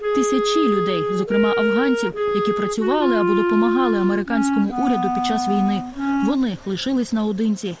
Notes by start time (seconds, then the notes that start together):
0.00 G#4
1.27 A#4
2.13 G#4
2.78 F#4
2.98 F4
4.25 C#4
4.67 B3
5.94 C#4